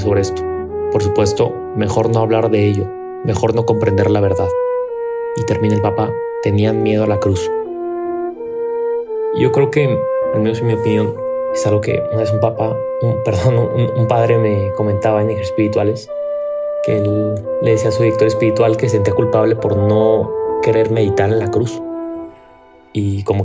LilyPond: \new Staff \with { instrumentName = "horn" } { \time 4/4 \tempo 4 = 86 fis'4 gis'4 fis'2~ | fis'4 ais'4 b'4 ais'4~ | ais'4. g'8 c''8 a'8 f'4 | ais'4 a'4 c''4 ais'4 |
c''4 d''4 c''2~ | c''2. d''4~ | d''4 c''2 b'4 | c''4 a'4 g'8 f'8 e'4 | }